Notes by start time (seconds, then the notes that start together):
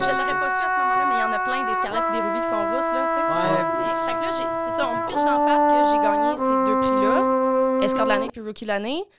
0.00 F#4
1.92 E4
5.14 D4
6.37 C4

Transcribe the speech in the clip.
Je l'aurais pas su à ce moment-là, mais il y en a plein des Scarlett et des Ruby qui sont russes, là, tu sais. Ouais. Mais, fait que là, j'ai- c'est ça, on me pitch d'en face que j'ai gagné ces deux prix-là, Escort de l'année puis Rookie de l'année.